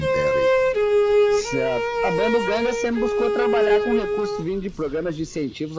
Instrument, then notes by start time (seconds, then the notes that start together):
violin
0.00 C5
0.74 G#4
1.43 A#4
2.94 G#4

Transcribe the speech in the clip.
impera aí. Certo. A banda Ganga sempre buscou trabalhar com recursos vindo de programas de incentivos